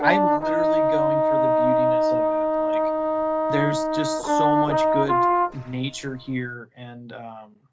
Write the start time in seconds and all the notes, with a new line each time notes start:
0.00 D4
0.40 D#4
4.26 D4
4.70 D#4
5.08 F4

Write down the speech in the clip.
I'm literally going for the beautiness of it. Like, there's just so much good nature here, and um,